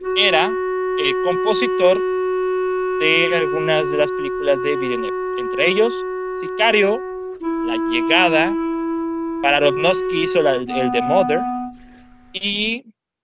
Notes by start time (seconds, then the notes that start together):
0.00 F#4
7.40 E4
9.57 F#4
10.64 B3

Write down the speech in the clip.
era el compositor de algunas de las películas de Villeneuve, entre ellos Sicario, La Llegada, para Aronofsky hizo el, el de Mother y